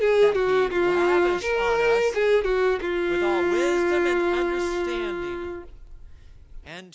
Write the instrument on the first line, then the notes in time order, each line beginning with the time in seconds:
violin
0.00 G#4
0.34 F#4
0.70 F4
1.41 A#4
2.14 G#4
2.44 F#4
2.81 F4